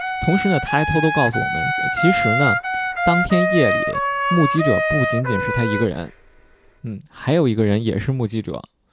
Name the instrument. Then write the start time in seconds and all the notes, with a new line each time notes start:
trumpet
0.00 F#5
0.65 G#5
1.32 F#5
1.95 F5
2.62 F#5
2.96 F5
3.30 D#5
3.92 C#5
4.58 D#5
5.24 B4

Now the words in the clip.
同时呢，他还偷偷告诉我们，其实呢，当天夜里目击者不仅仅是他一个人，嗯，还有一个人也是目击者，